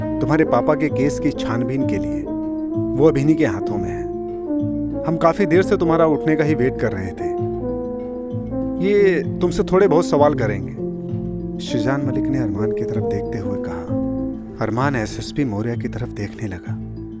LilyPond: \new Staff \with { instrumentName = "tuba" } { \time 4/4 \tempo 4 = 134 dis'4 c'4 b4 c'4 | d'4 dis'4 e'2 | f'2 d'4 cis'4 | d'8 c'8 ais2. |
f'4 b2 c'4 | f2 c'4 c4 | f2 d'4 dis'4 | gis4 ais4 b4 c'4 | }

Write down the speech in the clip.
तुम्हारे पापा के केस की छानबीन के लिए। वो अभिनी के हाथों में है। हम काफ़ी देर से तुम्हारा उठने का ही वेट कर रहे थे। ये तुमसे थोड़े बहुत सवाल करेंगे। शिजान मलिक ने अरमान की तरफ़ देखते हुए कहा अरमान एसएसपी मौर्या की तरफ़ देखने लगा।